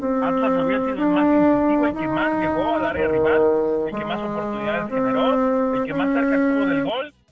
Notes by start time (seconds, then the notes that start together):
0.00 C4
0.97 D4
1.93 D#4
2.94 D#3
3.91 G#3
4.89 C4
5.88 C#4